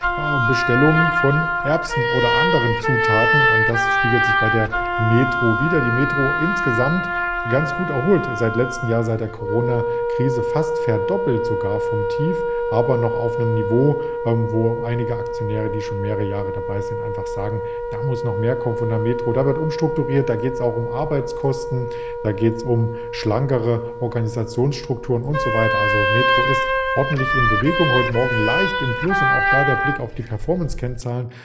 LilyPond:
\new Staff \with { instrumentName = "oboe" } { \time 4/4 \tempo 4 = 64 f'2 ais'4 a'4 | g'4 f'2.~ | f'2 ais'2~ | ais'1~ |
ais'1~ | ais'1~ | ais'2. c''4~ | c''4 d''8 c''8 b'4 g'4 | }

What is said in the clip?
äh, Bestellungen von Erbsen oder anderen Zutaten und das spiegelt sich bei der Metro wieder. Die Metro insgesamt ganz gut erholt. Seit letztem Jahr, seit der Corona-Krise fast verdoppelt sogar vom Tief, aber noch auf einem Niveau, ähm, wo einige Aktionäre, die schon mehrere Jahre dabei sind, einfach sagen, da muss noch mehr kommen von der Metro. Da wird umstrukturiert, da geht es auch um Arbeitskosten, da geht es um schlankere Organisationsstrukturen und so weiter. Also Metro ist ordentlich in Bewegung, heute Morgen leicht im Plus und auch da der Blick auf die Performance-Kennzahlen